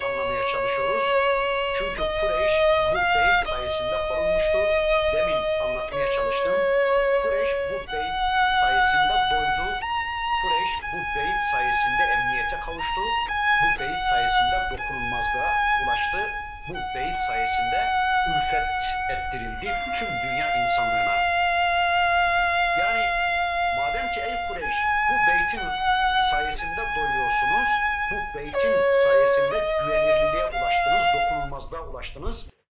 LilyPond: \new Staff \with { instrumentName = "violin" } { \time 4/4 \tempo 4 = 61 cis''2 dis''4 f''8 dis''8~ | dis''2 cis''2 | fis''2 ais''4 gis''4~ | gis''4 ais''8 gis''8 fis''4 gis''4~ |
gis''4 fis''2. | f''1~ | f''4 gis''4 fis''4 gis''4~ | gis''4 cis''4 dis''4 f''4 | }